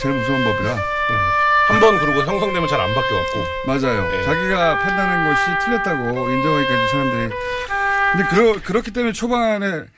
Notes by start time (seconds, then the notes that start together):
0.00 C5
0.75 D5
2.27 C5
3.82 B4
4.59 G4
6.15 C5
7.29 B4
7.68 G4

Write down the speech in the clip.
제일 무서운 법이라. 한번 그러고 형성되면 잘안 바뀌어갖고. 맞아요. 예. 자기가 판단한 것이 틀렸다고 인정하기까지 사람들이. 근데 그러, 그렇기 때문에 초반에